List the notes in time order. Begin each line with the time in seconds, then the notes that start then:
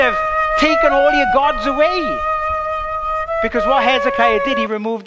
0.00 D#5
0.68 E5
0.89 F#5
1.41 D#5
3.26 E5
3.53 D#5
3.74 C#5